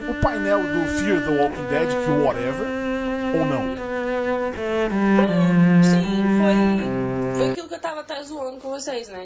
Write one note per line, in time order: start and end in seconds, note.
0.00 1.50 D4
1.55 2.30 B3
2.32 3.77 C4
3.77 4.52 B3
4.56 4.90 A3
4.90 5.27 G3
5.28 6.03 F3
6.04 6.79 G3
6.81 7.55 C3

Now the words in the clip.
O painel do Fear the Walking Dead, que o Whatever, ou não? É, sim, foi. Foi aquilo que eu tava até zoando com vocês, né?